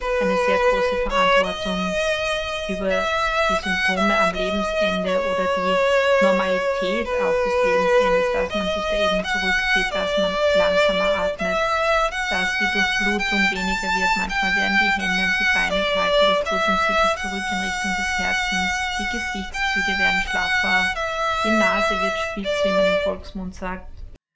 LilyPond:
\new Staff \with { instrumentName = "violin" } { \time 4/4 \tempo 4 = 83 b'4. cis''8 dis''2 | e''4 fis''8 e''8 dis''4 cis''4~ | cis''4.~ cis''16 b'2 dis''16~ | dis''8. fis''4 d''2 e''16~ |
e''8. fis''4. g''8 a''4 g''16~ | g''8. fis''4 d''4 e''4 fis''16~ | fis''2. g''4 | fis''4 e''2 d''4 | }